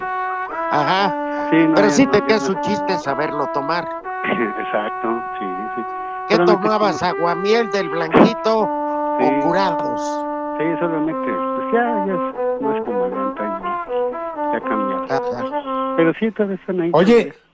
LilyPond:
\new Staff \with { instrumentName = "trombone" } { \time 4/4 \tempo 4 = 119 fis'4 e'4 d'2 | cis'4 d'4 e'2 | fis'1~ | fis'2 g'2 |
e'4 d'2.~ | d'2 c'4. d'8 | c'8 b8 a8 b8 c'8 e'8 f'8 b8 | e'8 d'8 c'4 b8 c'16 d'16 c'4 | }